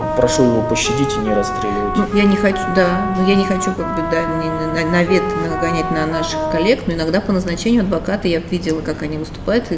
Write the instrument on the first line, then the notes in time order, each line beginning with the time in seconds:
trombone
0.00 D#4
0.84 G#4
1.25 F#4
2.11 G#4
2.51 F#4
3.78 E4
5.06 G#4
5.48 F#4
6.10 E4
6.31 D#4